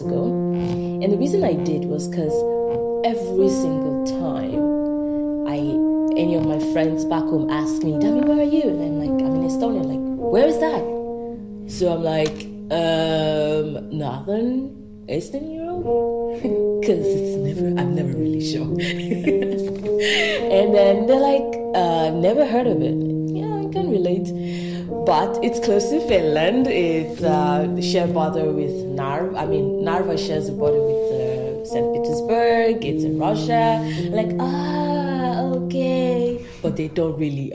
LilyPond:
\new Staff \with { instrumentName = "tuba" } { \time 4/4 \tempo 4 = 53 f2 ais4 c'4 | d'4 dis'2 d'4 | c'4 ais4 gis2~ | gis2 ais8 gis8 g8 f8 |
dis8 f8 g8 gis8 ais2 | dis4 f4 ais2 | f4 fis4 g4 a4 | ais4 dis4 f2 | }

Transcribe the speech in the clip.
ago, and the reason I did was because every single time I any of my friends back home ask me, "Dami, where are you?" and I'm like, "I'm in Estonia." Like, where is that? So I'm like, um, Northern Eastern Europe because it's never i'm never really sure. And then they're like uh, never heard of it. Yeah i can relate. But it's close to finland. It's uh, border with narva i mean narva shares a border with uh, st petersburg. It's in russia. Like ah okay. But they don't really